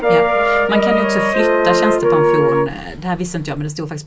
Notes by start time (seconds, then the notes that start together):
0.00 A#3 A#4 D5 F5
0.34 G#3
0.68 G3 D#5
1.02 C#5
1.33 A3 F4 C5
2.01 A#3 A#4 C#5